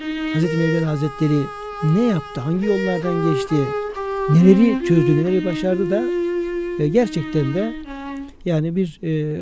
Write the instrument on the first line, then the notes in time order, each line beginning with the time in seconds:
viola
0.00 D#4
0.43 A#4
0.85 G#4
2.61 A#4
3.02 G4
3.48 G#4
3.95 G4
4.37 C4
4.80 F4
5.26 D#4
5.68 F4
6.97 D#4
7.84 C#4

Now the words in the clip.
Hazreti Mevlana Hazretleri ne yaptı? Hangi yollardan geçti? Neleri çözdü? Neleri başardı da e, gerçekten de yani bir e,